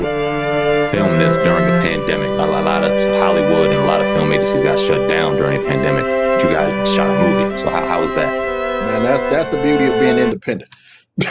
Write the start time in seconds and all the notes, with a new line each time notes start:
0.00 D3 A4 D5 F5
0.93 E3 G4 C5 E5
1.42 F3
1.86 G3 B4 D5
5.63 C4 C5 E5
6.57 G3 B4 D5
7.49 C4 C5 E5
8.44 B3
9.39 A3 A4 F#5